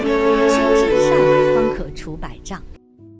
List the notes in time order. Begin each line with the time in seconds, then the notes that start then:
0.00 A3 C#4 A4 C#5
0.89 D3 F#4 B4